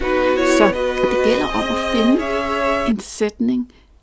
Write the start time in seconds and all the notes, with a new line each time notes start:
0.00 B3 D#4 F#4 B4
0.36 E4 C#5
0.72 F#4 B4 D#5
1.42 D#5
1.49 C4 G#4
2.17 C#4 C#5 E5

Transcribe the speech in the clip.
Så det gælder om at finde en sætning,